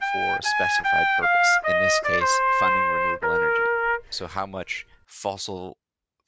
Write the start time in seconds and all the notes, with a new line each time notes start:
0.00 G5
0.43 G#5
0.83 G5
1.21 F5
1.63 D#5
2.03 D5
2.20 C5
3.22 A#4